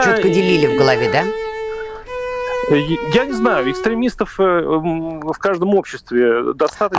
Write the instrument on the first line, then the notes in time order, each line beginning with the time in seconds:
violin
0.00 A4
2.06 B4
2.89 A#4
3.28 F#4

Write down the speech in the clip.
они четко делили в голове, да? Я не знаю, экстремистов э, в каждом обществе достаточно.